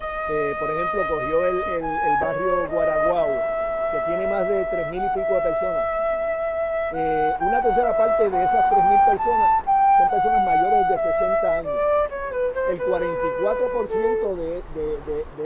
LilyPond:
\new Staff \with { instrumentName = "flute" } { \time 4/4 \tempo 4 = 134 dis''1 | gis''4 cis''4 dis''4 e''4~ | e''2. fis''8 e''8~ | e''2.~ e''8 fis''8~ |
fis''8 g''8 fis''8 e''4 fis''4 g''8~ | g''8 a''4 g''4 fis''4.~ | fis''8 e''4. d''4 cis''8 b'8 | c''8 b'2~ b'8 a'4 | }